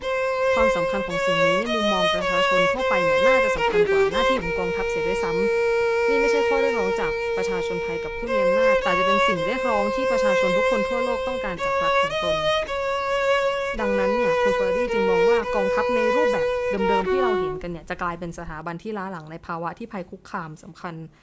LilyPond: \new Staff \with { instrumentName = "violin" } { \time 4/4 \tempo 4 = 109 c''2 cis''4 dis''4 | cis''4 c''4. ais'16 gis'16 g'8 c''8 | ais'1~ | ais'2. c''4 |
cis''4 c''2.~ | c''4 cis''4 dis''4 cis''4~ | cis''4 b'2 ais'4 | b'2~ b'8 ais'8 fis'4 | }